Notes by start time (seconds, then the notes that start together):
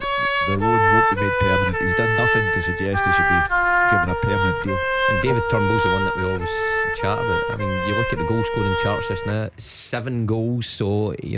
0.00 C#5
0.60 A4
1.15 B4
1.72 A4
2.92 G4
3.49 F4
4.06 A#4
4.67 C5
5.25 A#4
6.39 A4
6.97 A#4
7.58 C5
8.16 A#4